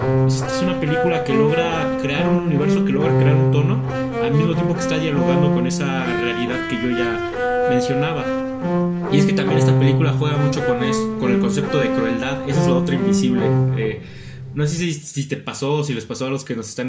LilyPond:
\new Staff \with { instrumentName = "double bass" } { \time 4/4 \tempo 4 = 139 c4 c'4 b4 a8 b8 | c'4 f4 g4 c4~ | c4 c'8 ais8 a8 f8 c'4 | f2 f'4 e'4 |
f'4 b2 c'4 | f4 g4 c2 | c'8 b8 a4 g4 c'4~ | c'4 f4 g4 c4 | }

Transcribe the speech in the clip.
O sea, esta es una película que logra crear un universo, que logra crear un tono, al mismo tiempo que está dialogando con esa realidad que yo ya mencionaba. Y es que también esta película juega mucho con, es, con el concepto de crueldad. Esa es lo otro invisible. Eh, no sé si, si, te pasó o si les pasó a los que nos están